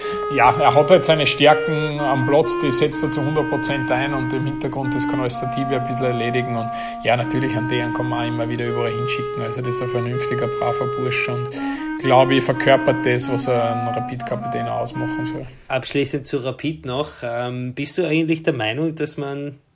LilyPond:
\new Staff \with { instrumentName = "clarinet" } { \time 4/4 \tempo 4 = 125 gis'2. ais'4 | dis'4 f'4 dis'2~ | dis'2 d'4 ais4~ | ais2. dis'4~ |
dis'2 gis'2 | fis'4 gis'2. | cis'8 dis'8 f'4 dis'4. cis'8 | b4. ais16 gis16 ais4 dis'4 | }